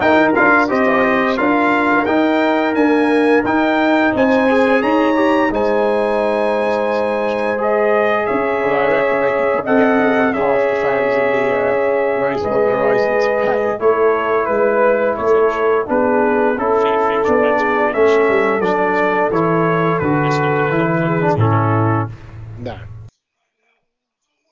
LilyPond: <<
  \new Staff \with { instrumentName = "trumpet" } { \time 4/4 \tempo 4 = 87 g''8 f''8 dis''4 f''4 g''4 | gis''4 g''4 gis''4 ais''4 | gis''2. dis''4 | e''2 fis''4 e''4~ |
e''2 dis''2 | cis''4 b'4 cis''4 b'4 | a'4 d''4 e''4 d''4 | cis''4 b'2 a'4 | }
  \new Staff \with { instrumentName = "horn" } { \time 4/4 ais'4 c''4 ais'2~ | ais'2 c''4 cis''4 | c''1 | cis''2 dis''4 cis''4~ |
cis''2 b'2 | a'4 b'4 a'4 gis'4 | a'4. gis'8 a'2~ | a'2~ a'8 gis'8 e'4 | }
  \new Staff \with { instrumentName = "trombone" } { \time 4/4 dis'8 f'8 g'4 f'4 dis'4 | ais4 dis'4. gis'4 g'8 | dis'2. gis'4~ | gis'2 a'4 gis'4~ |
gis'1 | e'2. d'4 | e'4 d'4 cis'4 d'4 | e'4 fis'4 e'8. d'16 cis'4 | }
  \new Staff \with { instrumentName = "tuba" } { \time 4/4 dis'8 d'8 c'4 d'4 dis'4 | d'4 dis'4 c'4 dis'4 | gis1 | cis'2 c'4 cis'4~ |
cis'2 gis2 | a4 gis4 a4 b4 | cis'4 b4 a8 g8 fis4 | e4 d4 e4 a,4 | }
>>